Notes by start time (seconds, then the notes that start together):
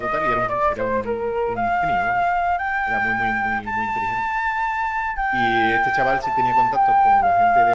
0.00 D#5
0.49 D5
0.77 C5
1.04 A#4
1.55 F5
2.58 G5
3.65 A5
5.16 G5
6.22 A5
6.74 G5
7.22 F5